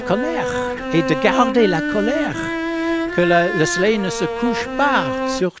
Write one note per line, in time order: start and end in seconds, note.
0.00 0.77 B3
0.79 1.55 C4
1.55 2.32 D4
2.32 3.09 E4
3.09 3.86 F4
3.87 4.64 A#3
4.64 5.41 C4